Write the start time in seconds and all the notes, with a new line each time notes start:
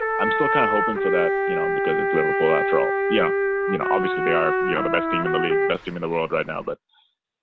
0.00 A4
0.96 G4
3.81 F#4
4.77 E4
5.24 F#4
5.50 G4